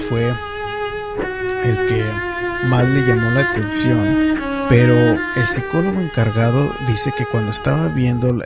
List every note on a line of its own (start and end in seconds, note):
0.00 1.18 G#4
1.22 1.98 F#4
1.98 2.77 F4
2.81 3.17 F#4
3.17 3.56 F4
3.58 4.37 D#4
4.38 4.77 C#4
4.77 5.15 D#4
5.15 5.55 F4
5.57 5.93 G4
5.93 8.30 G#4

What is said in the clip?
fue el que más le llamó la atención, pero el psicólogo encargado dice que cuando estaba viendo